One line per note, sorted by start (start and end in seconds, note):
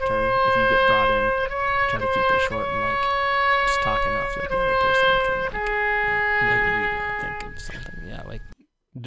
0.00 1.49 C5
1.49 1.99 C#5
2.00 2.50 C5
2.50 4.50 C#5
4.50 5.50 C5
5.53 7.53 G#4